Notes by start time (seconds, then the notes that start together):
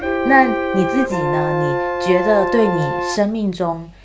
0.00 E4 G4 C5 G5
1.09 F4 A5